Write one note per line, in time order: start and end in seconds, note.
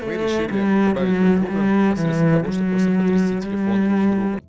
0.00 0.48 A3
0.50 0.95 G3
0.95 1.43 F#3
1.49 1.96 G3
1.96 2.44 E3
2.45 3.41 F#3
3.41 4.38 G3